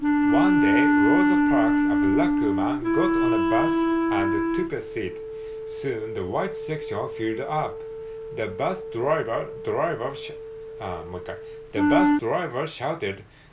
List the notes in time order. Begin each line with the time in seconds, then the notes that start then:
0.00 D4
2.81 E4
4.68 A4
11.76 D4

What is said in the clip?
う。One day, Rosa Parks, a black woman, got on a bus and took a seat. Soon the white section filled up. The bus driver, driver, sh- uh, The bus driver shouted,